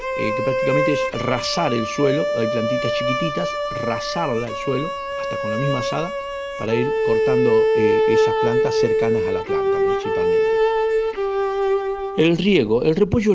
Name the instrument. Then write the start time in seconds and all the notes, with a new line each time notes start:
violin
0.00 C5
1.13 D5
4.47 C#5
6.67 A4
9.47 G4
10.03 A4
11.15 G4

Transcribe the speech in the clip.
eh, que prácticamente es rasar el suelo, hay plantitas chiquititas, rasarla el suelo, hasta con la misma asada, para ir cortando eh, esas plantas cercanas a la planta principalmente. El riego. El repollo